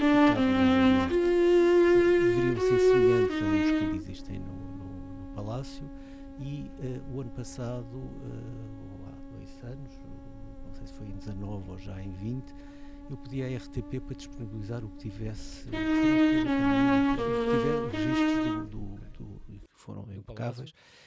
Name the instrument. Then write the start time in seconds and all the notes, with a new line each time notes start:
viola
0.00 D4
0.36 C4
1.09 F4
2.56 F#4
3.29 D#4
3.99 C#4
15.72 D#4
16.45 C#4
17.17 A#3
17.93 D#4